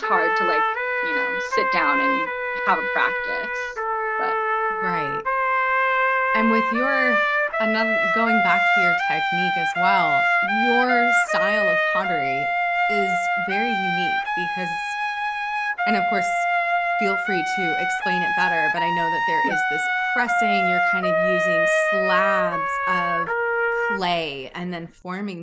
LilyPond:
\new Staff \with { instrumentName = "trumpet" } { \time 4/4 \tempo 4 = 80 a'4 b'4 c''4 b'4~ | b'4 a'2 c''4~ | c''4 d''4 e''4 f''4 | g''4 f''4 g''8 f''8 dis''4 |
f''2 g''4 gis''4~ | gis''4 f''2 fis''4 | gis''4 ais''4 fis''4 f''4 | dis''2 cis''4 ais'4 | }